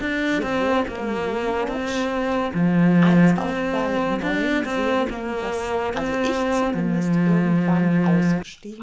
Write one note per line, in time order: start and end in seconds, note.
0.00 0.42 D4
0.42 0.84 C4
0.88 1.67 A#3
1.67 2.52 C4
2.54 3.36 F3
3.36 4.20 C4
4.22 4.64 D4
4.64 5.07 C4
5.09 5.93 A#3
5.93 6.73 C4
6.73 8.42 F3